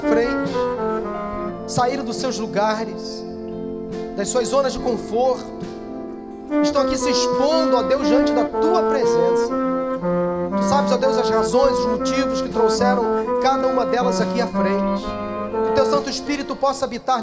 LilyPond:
\new Staff \with { instrumentName = "bassoon" } { \time 4/4 \tempo 4 = 120 d'8 cis'8 b8 a8 gis4 a4~ | a1~ | a1~ | a4 d'8 c'8 b4 c'4 |
d'4 a4 ais4 c'4 | f4 g4 a4 b4 | c'4 a8 g8 a8 b8 c'4 | fis4 g4 gis4 a4 | }